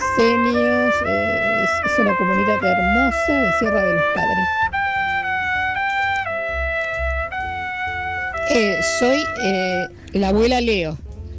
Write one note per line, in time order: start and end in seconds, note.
0.00 0.52 C5
0.53 1.04 D5
1.04 1.82 E5
1.82 2.08 D5
2.08 2.61 C5
2.61 3.11 F5
3.11 3.63 E5
3.64 4.16 D5
4.16 4.68 A5
4.72 5.23 G5
5.23 5.75 F#5
5.75 6.25 G5
6.25 7.29 E5
7.30 8.33 F#5
8.33 9.37 E5
9.37 9.89 F#5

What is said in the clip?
senios, eh, es, una comunidad hermosa de Sierra de los Padres. Eh, soy la abuela Leo